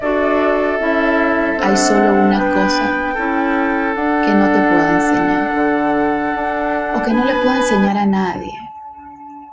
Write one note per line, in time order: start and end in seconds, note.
0.00 0.79 D4
0.00 0.80 F#4
0.00 2.37 A4
0.00 0.79 D5
0.79 1.56 C#4
0.79 1.58 E4
0.79 1.58 E5
1.56 2.35 C4
1.56 3.16 D4
1.56 2.37 F#5
2.37 3.16 B3
2.37 3.14 B4
2.37 3.94 G5
3.14 3.95 C#4
3.14 3.95 E4
3.14 7.08 A4
3.94 7.88 D4
3.94 5.53 D4
3.94 7.10 F#5
5.54 6.33 D3
6.34 7.11 D4
7.08 7.88 B3
7.08 7.87 B4
7.08 7.88 G#5